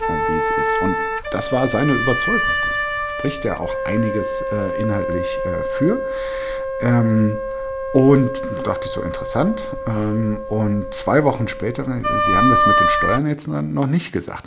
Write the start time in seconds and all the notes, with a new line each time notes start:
0.00 A4
1.23 D5
3.59 C5
12.03 D5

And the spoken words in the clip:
wie es ist. Und das war seine Überzeugung spricht er auch einiges äh, inhaltlich äh, für. Ähm, und dachte ich so interessant. Ähm, und zwei Wochen später, Sie haben das mit den Steuern jetzt noch nicht gesagt.